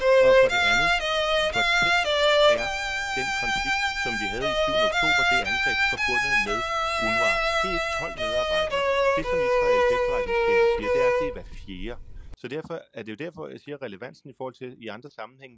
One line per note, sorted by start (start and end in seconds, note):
0.00 0.49 C5
0.49 0.99 F5
0.99 1.52 D#5
1.52 2.04 F5
2.04 2.56 D5
2.57 4.40 G5
4.41 4.92 D#5
4.92 5.44 F5
5.44 5.96 G5
5.97 6.46 G#5
6.46 8.16 E5
8.17 8.69 D#5
8.70 9.22 C#5
9.23 10.26 B4
10.26 10.78 A#4
10.82 11.34 B4